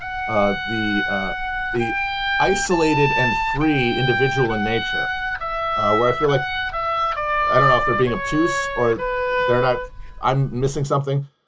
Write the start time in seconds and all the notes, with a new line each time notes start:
0.00 F#5
1.79 G5
2.69 A5
3.60 G5
4.49 F#5
5.39 E5
6.27 F#5
6.72 E5
7.15 D5
8.06 C#5
8.98 B4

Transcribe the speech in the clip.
uh, the uh, the isolated and free individual in nature, uh, where I feel like I don't know if they're being obtuse or they're not. I'm missing something,